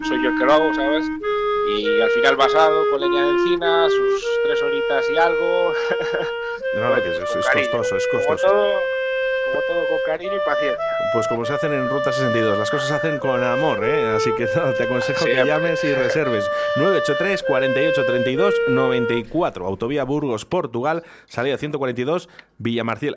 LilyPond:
\new Staff \with { instrumentName = "clarinet" } { \time 4/4 \tempo 4 = 100 dis'2 gis'4 ais'4 | gis'4 f'4 g'4 ais'4~ | ais'2. c''4 | d''4 b'4 c''2~ |
c''4 d''4 e''4 d''4~ | d''2 c''4 a'4 | c''2. d''4~ | d''4 c''4. ais'4. | }